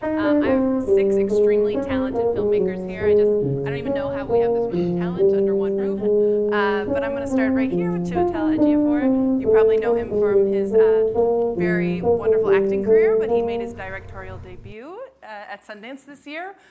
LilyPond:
\new Staff \with { instrumentName = "tuba" } { \time 4/4 \tempo 4 = 140 dis'8 d'8 c'4 g4 gis4 | cis'8 c'8 ais8 gis8 fis4 gis4 | cis4 cis'4 ais4 f4 | g2 gis2 |
cis'4 c'4 f4 f'8 dis'8 | d'4 c'4 a4 ais8 gis8 | g4 a4 ais4 f4 | ais8 a8 g4 a4 ais4 | }